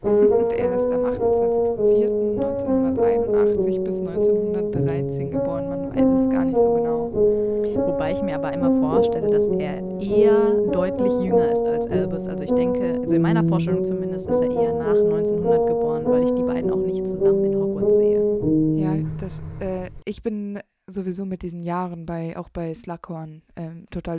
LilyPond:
\new Staff \with { instrumentName = "tuba" } { \time 4/4 \tempo 4 = 101 gis8 ais8 b4 ais4 gis4 | cis'8 c'8 ais8 gis8 fis4 gis4 | cis4 cis'4 c'4 ais4 | gis4 cis'4. c'8 ais8 gis8 |
fis4 gis4 cis'8 b8 ais4 | fis4 b4 e4 fis4 | b8 ais8 gis4 ais4 b4 | fis4 g4 gis4 dis4 | }